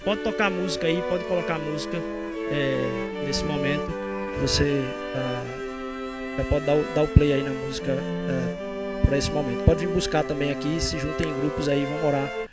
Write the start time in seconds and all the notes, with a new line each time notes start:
0.00 D4 F#4 A4 D5
0.39 C#4
0.78 B3 B4
1.15 A3
1.55 G#3 E4
2.31 A3 A4 C#5
2.73 G3
3.10 F#3 D4 D5
3.87 G3 G4 B4
4.30 A3
4.67 B3 D5
5.44 C4 E5
6.65 B3
7.00 A3 A4
7.79 F3 D5
8.56 G3 B3 G4
10.11 C3 C4 E5
10.91 C4 G4 C5
11.30 B3
11.68 A3 A4 F5